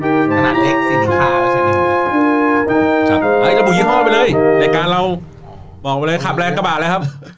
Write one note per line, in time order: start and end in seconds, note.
0.00 0.52 D#4
0.00 1.05 G4
0.00 0.27 A#4
0.00 0.28 G5
0.27 0.54 C5
0.27 0.53 A5
0.52 1.05 E4
0.52 0.81 C#5
0.52 1.06 A#5
0.82 2.15 C5
1.05 2.66 F4
1.05 2.11 F4
1.05 2.68 G#5
2.11 2.64 D4
2.11 3.22 A#4
2.66 3.19 D#4
2.66 3.74 D#4
2.66 3.21 G5
3.21 3.74 G#3
3.21 3.75 C5
3.21 4.28 F5
3.74 4.28 A#3
3.74 4.29 D4
3.74 4.02 A#4
4.02 4.28 G#4
4.28 4.82 D#3
4.28 4.84 A#3
4.28 4.81 G4
4.28 4.85 D#5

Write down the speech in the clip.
อืมขนาดเล็ก city car ไว้ใช้ในอืมเมือง ครับผมครับเอ้ยระบุยี่ห้อไปเลยรายการเราอ๋อบอกไปเลยขับแรงกระบะเลยครับ